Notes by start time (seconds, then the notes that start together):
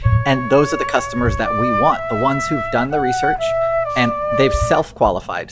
0.02 C#5
1.44 D5
1.91 E5
2.89 F#5
3.38 E5
3.84 D5